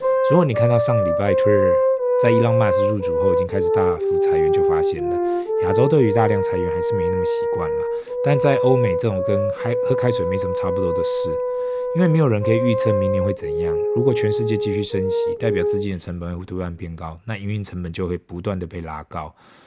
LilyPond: \new Staff \with { instrumentName = "horn" } { \time 4/4 \tempo 4 = 121 c''4 d''4. c''4. | b'4 c''4 b'4 a'4 | g'2 f'4 a'4 | ais'1~ |
ais'16 b'2 cis''4 b'8.~ | b'1~ | b'4 c''2 gis'4~ | gis'2 ais'4 gis'4 | }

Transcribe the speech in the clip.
如果你看到上礼拜推日。在伊朗马斯入主后，已经开始大幅裁员，就发现了亚洲对于大量裁员还是没那么习惯了。但在欧美，这种跟喝开水没什么差不多的事，因为没有人可以预测明年会怎样。如果全世界继续升息，代表资金的成本会突然变高，那营运成本就会不断的被拉高。